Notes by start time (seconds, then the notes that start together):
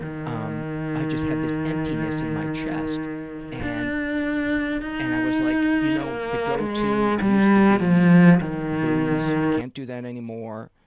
0.00 D#3
3.62 D4
4.81 D#4
6.01 A#3
6.58 G#3
7.21 G3
7.79 F3
8.41 D#3